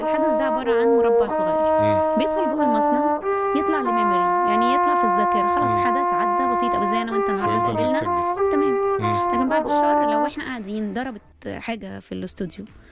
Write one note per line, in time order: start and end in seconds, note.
0.00 0.62 D#4
0.62 1.27 A#3
1.29 2.56 D#4
2.56 3.21 D4
3.21 3.84 G4
3.84 7.07 F4
7.11 7.40 G4
7.40 7.72 F4
7.72 8.04 D#4
8.04 8.36 F4
8.36 9.01 G4
9.01 9.48 F4
9.48 9.64 D#4
9.67 10.32 D4